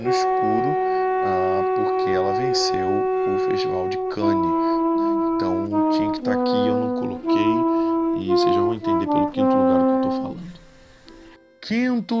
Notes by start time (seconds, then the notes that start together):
0.00 F#4
4.15 E4
5.68 D#4
6.19 B3
7.20 E4
8.23 F4
8.80 E4
9.04 D4
9.33 C4